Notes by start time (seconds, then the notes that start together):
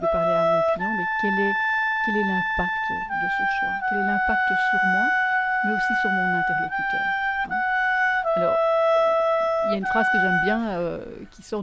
0.00 E5
0.78 A5
3.08 G5
3.80 F#5
6.69 G5
7.49 F#5
8.23 E5
9.81 F#5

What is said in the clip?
de parler à mon client, mais quel est quel est l'impact de ce choix? Quel est l'impact sur moi, mais aussi sur mon interlocuteur hein? Alors, il y a une phrase que j'aime bien, euh, qui sort